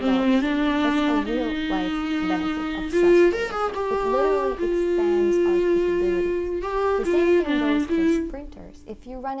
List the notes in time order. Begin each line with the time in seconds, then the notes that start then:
0.00 C4
0.41 D4
1.26 D#4
2.92 F4
3.32 A#4
3.51 G#4
3.74 G4
4.58 F4
6.62 G4
7.05 F4
7.44 D4
7.89 E4